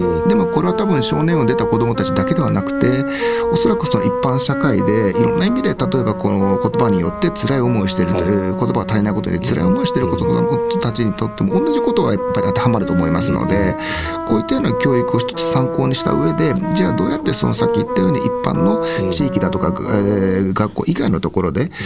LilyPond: \new Staff \with { instrumentName = "bassoon" } { \time 4/4 \tempo 4 = 94 ais4 a4 ais4 c'4 | cis'4 ais4 b4 cis'8 b8 | ais8 gis8 fis4 b8 ais8 gis4 | fis2. b4 |
ais4 gis4 ais4 b4 | cis'4 dis'4 e'4 b4 | e4 e'4 dis'4 gis8 ais8 | b4 e4 fis4 b,4 | }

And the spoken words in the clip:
うん。でもこれは多分少年を出た子供たちだけではなくて、おそらくその一般社会でいろんな意味で、例えばこの言葉によって辛い思いをしている、はいえー言葉が足りないことで辛い思いをしていることたちにとっても同じことはやっぱり当てはまると思いますので、こういったような教育を一つ参考にした上で、じゃあどうやってそのさっき言ったように一般の地域だとか、えー学校以外のところで、